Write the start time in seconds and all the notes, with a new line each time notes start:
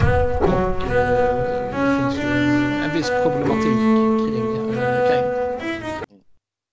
0.00 B3
0.45 F#3
0.87 B3
1.72 C#4
2.15 D4
3.02 B3
3.47 A3
4.75 B3
5.60 E4
5.81 D#4